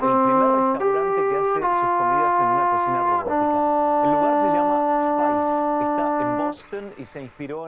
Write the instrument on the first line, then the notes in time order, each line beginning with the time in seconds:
trombone
0.00 C4
0.79 G4
1.61 F4
3.28 D4